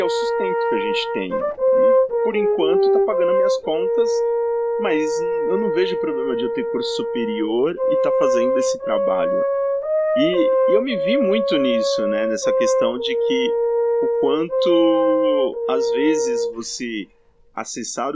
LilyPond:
\new Staff \with { instrumentName = "horn" } { \time 4/4 \tempo 4 = 116 ais'2~ ais'8 c''16 d''16 c''4 | ais'8 gis'8 g'4 c''4 ais'4~ | ais'1~ | ais'2. c''4~ |
c''4 cis''2 dis''4 | c''4 cis''2. | c''4 ais'2. | c''2 ais'2 | }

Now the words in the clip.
é o sustento que a gente tem. E por enquanto está pagando minhas contas, mas eu não vejo problema de eu ter curso superior e estar tá fazendo esse trabalho. E, e eu me vi muito nisso, né, nessa questão de que o quanto às vezes você acessar